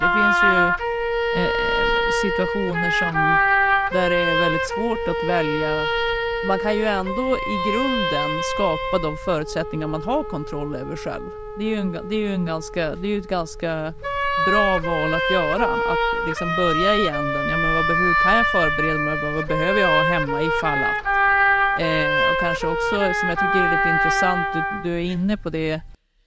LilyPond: \new Staff \with { instrumentName = "oboe" } { \time 4/4 \tempo 4 = 77 f'4 ais'2~ ais'8 gis'8 | g'4 c''4 ais'2~ | ais'4 c''2. | gis'1~ |
gis'2 cis''4 c''4 | ais'4 dis''4 d''2~ | d''4 c''4 ais'8 gis'8 g'4 | c''4 ais'8 gis'8 g'2 | }